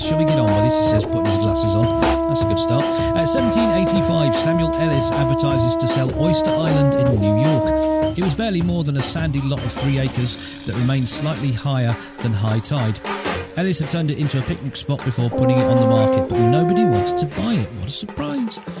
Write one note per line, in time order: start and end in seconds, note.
0.00 1.02 D#4
1.02 6.11 E4
6.12 6.63 D#4
6.64 7.15 C#4
7.16 8.14 D#4
8.14 15.25 C#4
15.31 16.29 C4
16.29 17.31 F4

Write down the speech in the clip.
Shall we get on with this? He says, putting his glasses on. That's a good start. At 1785, Samuel Ellis advertises to sell Oyster Island in New York. It was barely more than a sandy lot of three acres that remained slightly higher than high tide. Ellis had turned it into a picnic spot before putting it on the market, but nobody wanted to buy it. What a surprise.